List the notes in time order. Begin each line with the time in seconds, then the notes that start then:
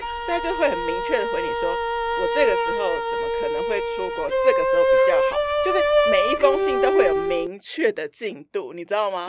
0.00 A#4
4.29 C5
5.32 D5
6.41 G4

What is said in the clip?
所以他就会很明确的回你说。我这个时候什么可能会出国？这个时候比较好，就是每一封信都会有明确的进度，你知道吗？